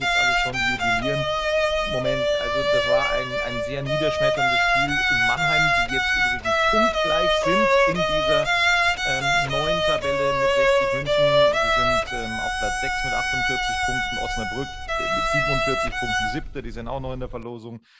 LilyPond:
\new Staff \with { instrumentName = "violin" } { \time 4/4 \tempo 4 = 117 f''4 g''8 f''8 dis''2 | d''2.~ d''8 dis''8~ | dis''8 f''4 fis''4 f''4 fis''8~ | fis''8 e''4 dis''4 cis''4 dis''8~ |
dis''8 f''4 fis''8 f''8 dis''4 cis''8~ | cis''4. d''4 e''4 fis''8~ | fis''1~ | fis''4 e''2 fis''4 | }